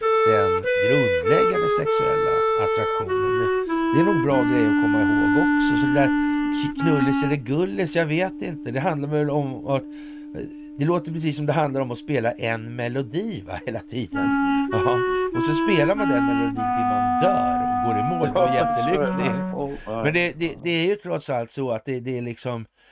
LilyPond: \new Staff \with { instrumentName = "clarinet" } { \time 4/4 \tempo 4 = 98 a'4 b'4 a'8 gis'8 a'4~ | a'4 fis'4 e'4 d'4~ | d'2. cis'4 | d'1~ |
d'1~ | d'2. cis'4 | fis'4 e'4 cis'4 b4~ | b2 ais4 fis4 | }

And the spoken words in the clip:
den grundläggande sexuella attraktionen. Det, det är nog bra Mm. grej att komma ihåg också. Så det där knullis eller gullis, jag vet inte. Det handlar väl om att det låter precis som det handlar om att spela en melodi va, hela tiden. Mm. Ja, och så spelar man den melodin till man dör och går i mål och är jättelycklig. Men det, det, det är ju trots allt så att det, det är liksom